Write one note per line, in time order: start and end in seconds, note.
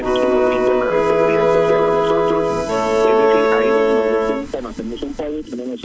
0.00 0.89 B2
0.00 0.87 D#4
0.00 0.87 F#4
0.00 2.69 B4
0.87 2.66 E3
0.87 4.40 E4
0.87 2.64 G#4
2.66 4.42 A3
2.66 4.44 A4
2.66 4.45 C#5